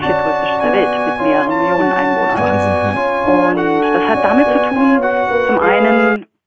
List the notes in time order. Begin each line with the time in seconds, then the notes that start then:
0.00 C#4 F#4 D5 A5
0.60 B3 G#5
1.18 C#4 F4 C#5
1.49 A5
1.77 F#3 F#4
2.36 B3 D5 G#5
2.93 C#4 F4 C#5
3.24 D4
3.53 F#4 A4 F#5
3.82 G#5
4.13 C#4 D5
4.46 B3
4.73 C#4 F4 C#5
4.98 B3 F#4 F#5
5.27 A#3 B4
5.59 G#3 G#4 F5